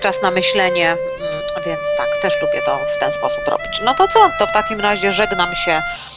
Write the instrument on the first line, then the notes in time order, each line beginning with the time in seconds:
violin
0.00 C5
1.19 D5
3.58 E5
4.77 F5